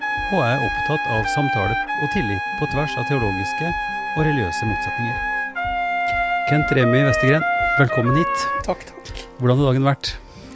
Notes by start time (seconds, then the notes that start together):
0.00 G#5
1.23 G5
1.87 G#5
5.55 F5
6.79 D#5
7.39 F5
7.88 D#5
8.04 C#5